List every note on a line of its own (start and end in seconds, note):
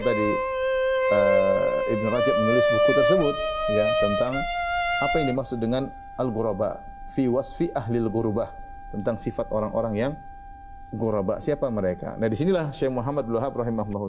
0.00 2.14 C5
2.15 3.21 D5
3.21 4.29 D#5
4.31 5.35 F5
5.35 13.92 G5